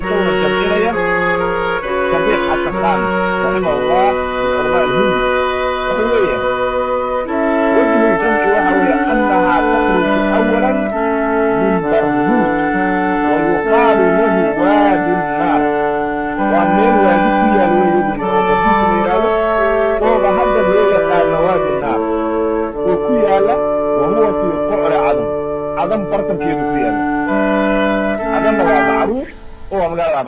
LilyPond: <<
  \new Staff \with { instrumentName = "flute" } { \time 4/4 \tempo 4 = 66 cis''1 | dis''1 | e''4 fis''2 e''4~ | e''4 fis''2 e''4 |
fis''2 g''2 | a''4 e''4 d''2 | cis''4 d''2.~ | d''4 fis''4 e''2 | }
  \new Staff \with { instrumentName = "oboe" } { \time 4/4 ais'4 gis'8 ais'8 b'4 ais'4 | b'1 | a'2 b'2 | a'1~ |
a'2 b'2 | d''4 cis''4 b'2 | a'1~ | a'2 b'4 a'8 g'8 | }
  \new Staff \with { instrumentName = "clarinet" } { \time 4/4 fis'4 gis'4 fis'8 f'8 fis'4~ | fis'1 | e'4 d'2. | cis'4 d'2 cis'4 |
d'1 | a'4. g'8 fis'4 g'8 fis'8 | e'4 fis'2.~ | fis'4 d'2 cis'4 | }
  \new Staff \with { instrumentName = "bassoon" } { \time 4/4 fis4 f4 cis4 fis4 | b,2. b4 | cis'4 d'8 cis'8 b8 a8 g4 | a4 d8 e8 fis8 d8 a4 |
d'4 d4 g2 | fis8 g8 a4 b4 e4 | a4 d2.~ | d2 g4 a4 | }
>>